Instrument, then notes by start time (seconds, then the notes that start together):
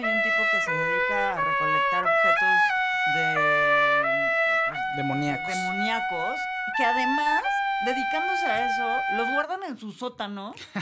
trumpet
0.02 E5
0.66 B4
1.36 C#5
2.04 E5
2.36 G#5
2.69 F#5
3.35 D5
4.03 E5
4.74 F#5
6.74 A5
7.43 G5